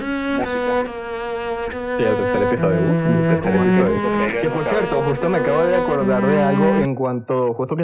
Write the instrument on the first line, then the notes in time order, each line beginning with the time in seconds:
cello
0.00 C#4
0.44 B3
0.85 A#3
1.71 B3
2.57 E3
3.44 F#3
3.86 G#3
4.31 A#3
5.15 B3
5.99 G3